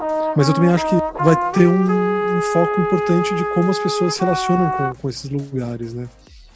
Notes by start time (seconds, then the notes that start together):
0.00 D#4
0.36 C#4
0.75 D#4
1.17 F4
1.53 G4
1.88 G#4
4.18 F#4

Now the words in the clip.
mas eu também acho que vai ter um, um, foco importante de como as pessoas se relacionam com, com esses lugares, né?